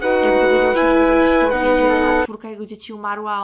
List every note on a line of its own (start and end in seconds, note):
0.00 0.74 D#4
0.00 0.75 F#4
0.00 1.88 B4
0.00 0.75 F#5
0.74 1.49 E4
0.74 1.50 E4
0.74 1.50 G#5
1.50 2.25 B3
1.50 2.25 D#4
1.50 2.25 F#5
1.88 2.25 A4